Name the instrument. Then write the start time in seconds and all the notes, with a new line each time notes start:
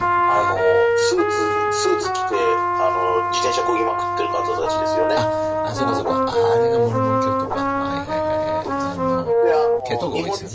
trombone
0.00 F4
0.55 A#4
1.17 G#4
2.03 F#4
2.32 F4
4.64 D#4
5.74 C#4
6.07 C4
6.32 A#3
6.91 C4
7.54 C#4
8.07 D#4
8.67 C#4
8.96 C4
9.24 A#3